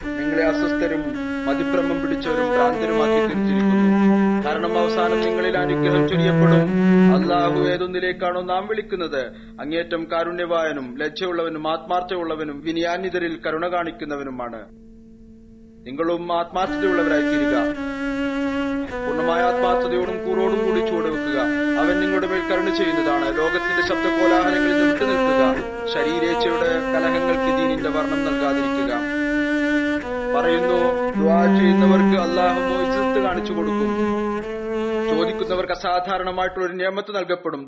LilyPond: \new Staff \with { instrumentName = "cello" } { \time 4/4 \tempo 4 = 54 d'4 cis'4 b8 a8 g4 | a4 d8 e8 fis8 d8 a4~ | a1~ | a2. d'4 |
cis'4 b4 a4 d'4 | e'4 f'8 e'8 d'8 c'8 ais4 | c'4 cis'4 d'4 b4 | g4 c'4 gis4 a4 | }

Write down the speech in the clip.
നിങ്ങളെ അസ്വസ്ഥരും മതിഭ്രമം പിടിച്ചവരും ഭ്രാന്തരുമാക്കി തീർത്തിരിക്കുന്നു. കാരണം അവസാനം നിങ്ങളിൽ അനുഗ്രഹം ചൊരിയപ്പെടും. അള്ളാഹു ഏതൊന്നിലേക്കാണോ നാം വിളിക്കുന്നത്? അങ്ങേറ്റം കാരുണ്യവായനും ലജ്ജയുള്ളവനും ആത്മാർത്ഥമുള്ളവനും വിനിയാന്യതരിൽ കരുണ കാണിക്കുന്നവനുമാണ്. നിങ്ങളും ആത്മാർത്ഥതയുള്ളവരായി തീരുക പൂർണമായ ആത്മാർത്ഥതയോടും കൂറോടും കൂടി ചുവടുവെക്കുക അവൻ നിങ്ങളുടെ മേൽ കരുണ ചെയ്യുന്നതാണ്. ലോകത്തിന്റെ ശബ്ദ കോലാഹലങ്ങളിൽ നിന്ന് വിട്ടുനിൽക്കുക ശരീരേച്ഛയുടെ കലഹങ്ങൾക്ക് ദീനിന്റെ വർണം നൽകാതിരിക്കുക. പറയുന്നു ദ്വാ ചെയ്യുന്നവർക്ക് അള്ളാഹു മോജിത്ത് കാണിച്ചു കൊടുക്കും. ചോദിക്കുന്നവർക്ക് അസാധാരണമായിട്ടുള്ള ഒരു നിയമത്ത് നൽകപ്പെടും.